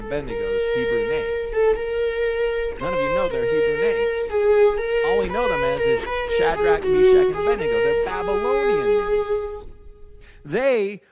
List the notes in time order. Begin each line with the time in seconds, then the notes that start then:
0.00 A4
0.29 A#4
1.52 A4
1.76 A#4
2.80 C5
3.30 A#4
4.29 G#4
4.77 A#4
5.29 B4
5.78 A#4
6.05 B4
6.29 A#4
6.54 G#4
6.83 F#4
7.33 G#4
7.58 A#4
8.09 G#4